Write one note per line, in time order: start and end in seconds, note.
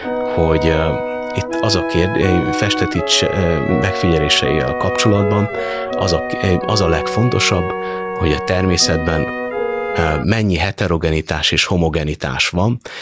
0.00 1.48 B3
0.00 1.48 D#4
0.00 2.95 B4
0.00 1.46 F#5
1.48 2.21 E4
1.48 2.22 G#5
2.21 2.93 D#4
2.21 2.94 F#4
2.21 2.94 F#5
2.93 3.66 C#4
2.93 3.68 G#4
2.93 4.42 C#5
2.93 4.40 E5
3.67 4.40 A#3
3.67 5.14 F#4
4.41 5.14 B3
4.41 5.52 B4
4.41 5.14 D#5
5.14 5.50 G#3
5.14 5.51 G#4
5.14 5.87 E5
5.51 5.89 A#3
5.51 9.51 F#4
5.51 6.25 C#5
5.89 6.62 B3
5.89 6.60 D#5
6.25 7.32 B4
6.60 8.80 F#3
6.60 8.79 C#5
7.32 8.79 A#4
8.79 9.53 B3
8.79 10.24 B4
8.79 9.50 D#5
9.50 9.90 A#3
9.50 10.24 G#4
9.50 10.23 F5
9.90 10.24 G#3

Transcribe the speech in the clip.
hogy itt az a kérdés, Festetics megfigyeléseivel kapcsolatban az a, az a legfontosabb, hogy a természetben mennyi heterogenitás és homogenitás van,